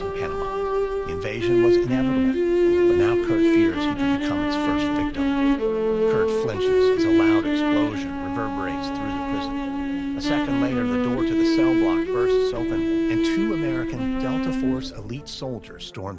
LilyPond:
\new Staff \with { instrumentName = "viola" } { \time 4/4 \tempo 4 = 129 g'2. f'4 | c'4 f'2 e'4 | d'8 cis'8 d'2 cis'4 | a2 fis'4 e'4 |
d'4 cis'2.~ | cis'2 d'8 cis'8 b4 | e'2 fis'4 e'4~ | e'2 c'2 | }